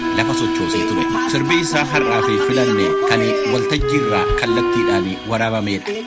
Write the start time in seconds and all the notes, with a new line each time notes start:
0.00 E4
1.92 G4
3.78 G#4
4.43 F4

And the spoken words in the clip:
lafa sochoosee ture. Sirbi isaa har'aa fi filanne kan waltajjii irraa kallattiidhaan waraabamedha.